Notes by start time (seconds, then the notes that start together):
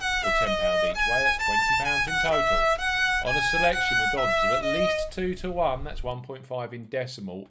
0.00 F#5
0.23 E5
0.46 D#5
0.95 G#5
1.39 A5
1.84 G#5
2.07 F#5
2.32 E5
2.78 F#5
3.26 G#5
3.72 F#5
4.17 E5
4.62 D#5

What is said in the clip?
or £10 each way, that's £20 in total. On a selection with odds of at least 2 to 1, that's 1.5 in decimal